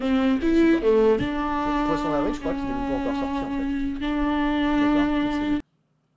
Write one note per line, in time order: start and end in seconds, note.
0.00 0.39 C4
0.42 0.81 E4
0.81 1.19 A3
1.19 2.39 D4
2.41 4.01 C#4
4.01 5.60 D4